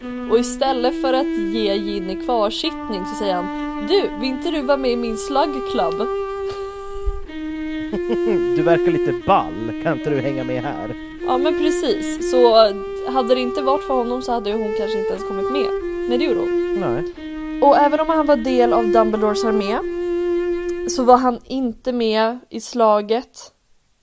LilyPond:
\new Staff \with { instrumentName = "viola" } { \time 4/4 \tempo 4 = 91 b4 e'2. | d'2. g'4~ | g'2. dis'4 | f'2 dis'2~ |
dis'4 f'4 dis'8 f'8 g'4~ | g'2 a'4 g'4 | f'2 dis'2 | f'4 g'4 f'2 | }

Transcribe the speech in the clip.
Och istället för att ge Ginny kvarsittning så säger han Du, vill inte du vara med i min slug club? Du verkar lite ball, kan inte du hänga med här? Ja men precis, så hade det inte varit för honom så hade hon kanske inte ens kommit med. Men det gjorde hon. Nej. Och även om han var del av Dumbledores armé så var han inte med i slaget